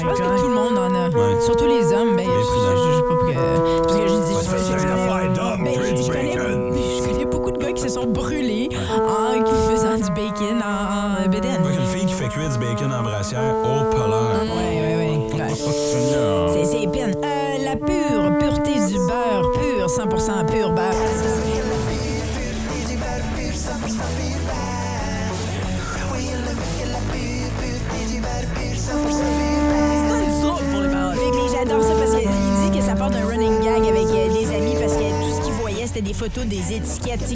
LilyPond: \new Staff \with { instrumentName = "bassoon" } { \time 4/4 \tempo 4 = 54 b4 ais4 b4 e4 | fis4 b,2. | a4 gis4 fis4 gis4 | a4 a,4 d2 |
d'4 b4 a2 | d1~ | d2 d'4. cis'8 | b8 a8 g4 a4 d4 | }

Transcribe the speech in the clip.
je pense God. que tout le monde en a. Ouais. Surtout les hommes. Ben, Soyez je, prudents. je, je sais pas que. C'est parce que je dis. Ouais, c'est parce que c'est une affaire d'homme, ben, je, je connais, je connais beaucoup de gars qui se sont brûlés en faisant du bacon en, en bedaine. Quoi qu'une fille qui fait cuire du bacon en brassière, au polaire. Ouais, ouais, ouais. ouais. Seigneur. C'est- épine. Euh, la pure pureté du beurre, pur, 100% pur beurre. Ça fait que la pure, pureté du beurre pur, 100% pur beurre. C'est du trouble pour les paroles. Mais, mais j'adore ça parce qu'il dit que ça part d'un running gag avec euh, des amis parce que tout ce qu'il voyait, c'était des photos des étiquettes tu sais,